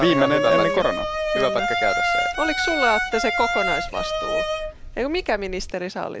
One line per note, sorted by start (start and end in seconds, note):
0.00 0.78 C#5
0.80 1.58 D#5
1.58 2.33 F5
2.33 3.11 F#5
3.11 3.89 F5
3.94 4.71 D#5